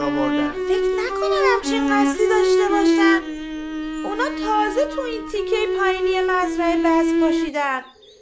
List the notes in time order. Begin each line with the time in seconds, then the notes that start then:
0.00 D4
0.53 F#4
1.08 G4
1.63 C#4
2.14 F#4
2.68 E4
3.20 D#4
5.35 F#4
6.41 E4